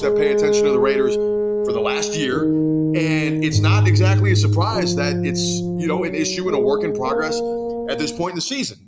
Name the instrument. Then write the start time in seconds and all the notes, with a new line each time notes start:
tuba
0.00 G#3
2.32 D#3
3.52 G#2
4.72 F3
5.90 F#3
6.46 G#3
7.04 A#3